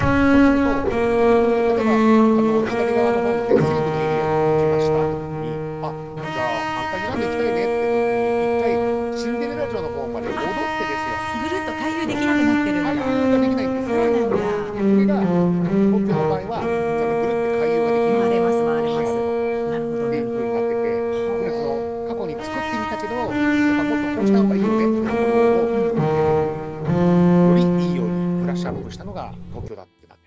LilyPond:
\new Staff \with { instrumentName = "double bass" } { \time 4/4 \tempo 4 = 67 cis'4 ais4 a4 ais4 | dis2. dis'4 | ais2.~ ais8 dis'8~ | dis'4. d'4 c'4 ais8 |
gis8 g8 f8 g8 dis8 ais4.~ | ais1~ | ais4 dis'4 d'4 g8 a8 | ais4 dis4 f2 | }